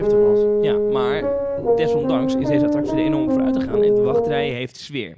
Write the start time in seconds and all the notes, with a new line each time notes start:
0.00 G#3
1.20 C#4
1.65 A#3
2.02 C4
2.44 D4
2.87 D#4
3.26 C4
3.71 G#3
4.09 A#3